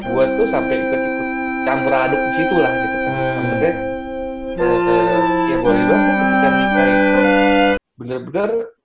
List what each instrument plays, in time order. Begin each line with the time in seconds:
0.00 bassoon C4, clarinet E4 C5, violin G5
4.55 bassoon F3, clarinet F4, violin A5
5.10 clarinet E4
5.63 bassoon G3, clarinet D4, violin G5
6.15 clarinet C4
6.69 clarinet D4 B4
7.23 violin F5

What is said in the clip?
gue tuh sampai ikut-ikut campur aduk di situ lah gitu kan Hmm. sampai eh, ya boleh dibilang gue ketika nikah itu bener-bener